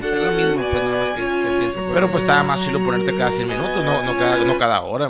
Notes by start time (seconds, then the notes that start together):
0.00 D4 F#4 A4 F#5
0.31 C#4
0.57 B3 D5 G#5
1.16 C#4 F4 C#5
1.73 F#3 F#4 A#5
2.92 A#4
3.46 B3 D#5 G#5
4.04 C#4 F4 C#5
4.33 B4